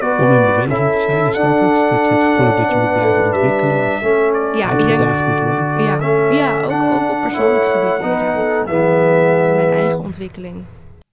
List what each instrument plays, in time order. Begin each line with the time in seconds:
0.00 tuba B3, trombone F#4, horn B4, trumpet D5
0.68 tuba C#4, trombone E4, horn A4, trumpet E5
1.33 tuba D4, trombone D4, trumpet F#5
2.36 tuba C#4
2.68 tuba B3, horn B4
3.00 tuba A3
3.32 tuba G3, trumpet E5
4.02 tuba A3, trombone C#4, horn A4
4.33 trumpet D5
4.66 tuba D3, trombone F#4
6.00 tuba A3, trombone C#4, trumpet E5
6.68 trombone D4, tuba D4, trumpet F#5
7.33 tuba A3, trombone E4, horn C#5
8.01 tuba B3, trombone D#4, horn B4
8.35 horn A4
8.66 tuba E3, trombone B3, horn G#4, trumpet E5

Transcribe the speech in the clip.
om in beweging te zijn? Is dat het? Dat je het gevoel hebt dat je moet blijven ontwikkelen of ja, uitgedaagd denk, moet worden? Ja, ja ook, ook op persoonlijk gebied inderdaad. Uh, mijn eigen ontwikkeling.